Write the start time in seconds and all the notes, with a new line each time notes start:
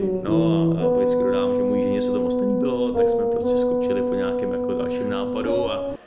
0.00 F#3
0.27 E3
0.79 B3
2.94 A#3
3.42 B3
5.44 C#4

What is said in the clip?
No a, a pak vždycky dodám, že můj ženě se to moc nelíbilo, tak jsme prostě skočili po nějakém jako dalším nápadu a,